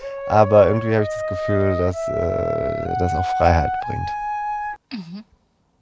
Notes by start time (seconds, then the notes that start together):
0.00 C#5
0.95 D#5
1.92 E5
2.86 F#5
3.80 G#5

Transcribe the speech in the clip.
Aber irgendwie habe ich das Gefühl, dass äh, das auch Freiheit bringt. Da